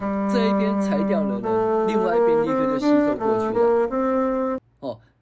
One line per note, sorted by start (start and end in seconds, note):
0.00 1.40 G3
1.42 2.10 A3
2.10 2.45 A#3
2.45 2.80 C4
2.80 3.15 D4
3.19 3.53 A3
3.53 3.88 A#3
3.89 4.58 C4